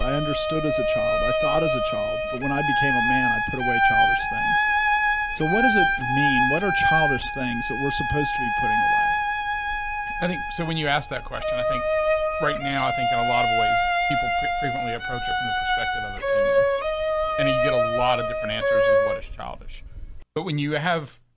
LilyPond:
\new Staff \with { instrumentName = "violin" } { \time 4/4 \tempo 4 = 100 dis''1 | gis''2 g''4 gis''4~ | gis''4 g''4 gis''4 g''4 | gis''1~ |
gis''2. dis''4~ | dis''4 f''2.~ | f''4 fis''2 cis''4 | dis''2. cis''4 | }